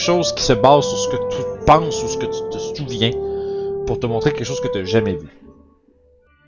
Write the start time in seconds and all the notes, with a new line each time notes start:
0.00 D5
0.40 B4
1.58 A4
2.84 G4
4.04 A4
4.44 B4
4.84 A4